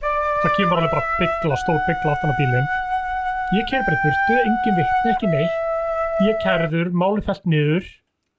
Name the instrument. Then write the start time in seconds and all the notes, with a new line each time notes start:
flute
0.01 D5
0.74 E5
1.48 F#5
3.70 G5
4.44 F#5
5.21 E5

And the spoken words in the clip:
Og það kemur alveg bara byggla, stór byggla aftan á bílinn. Ég keri bara í burtu, enginn vitni, ekki neitt. Ég kærður, máli fælt niður.